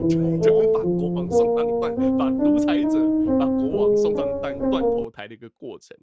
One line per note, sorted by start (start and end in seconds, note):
0.00 0.40 E3
0.40 0.82 A3
0.82 1.26 F3
1.30 1.96 A#3
1.96 2.38 C4
2.38 2.82 D4
2.82 3.26 D#4
3.26 3.70 C4
3.72 4.14 G#3
4.14 4.58 C#4
4.60 4.80 C4
4.80 5.01 A#3